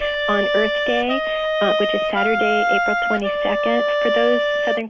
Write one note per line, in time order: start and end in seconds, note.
0.00 1.06 D5
1.07 2.13 D#5
2.13 3.20 F5
3.21 4.81 D5